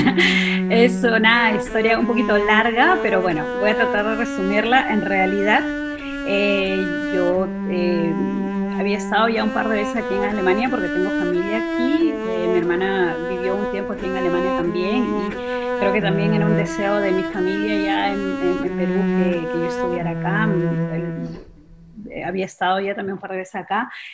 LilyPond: \new Staff \with { instrumentName = "cello" } { \time 4/4 \tempo 4 = 90 fis2 b8 a8 gis4 | a4 b4 cis'4 d'4~ | d'4 cis'4 d'4 g4~ | g2 c'4 b8 c'8 |
d'4 e'4 a4 b4~ | b4 c'4 gis4 b4 | e4 e'4 dis'4 cis'4 | fis4 b4 e2 | }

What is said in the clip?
es una historia un poquito larga, pero bueno, voy a tratar de resumirla. En realidad, eh, yo eh, había estado ya un par de veces aquí en Alemania porque tengo familia aquí. Eh, mi hermana vivió un tiempo aquí en Alemania también y creo que también era un deseo de mi familia ya en, Perú que, yo estudiara acá. había estado ya también un par de veces acá.